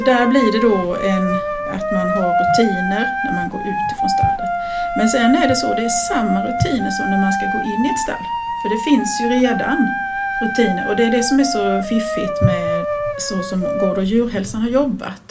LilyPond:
\new Staff \with { instrumentName = "flute" } { \time 4/4 \tempo 4 = 137 c''2 d''2 | dis''4 f''4 g''2 | gis''4 g''4 f''2~ | f''2.~ f''8 g''8~ |
g''4. a''4 ais''4.~ | ais''8 gis''4 g''2~ g''8~ | g''2 f''4 dis''4 | d''2 cis''4 d''4 | }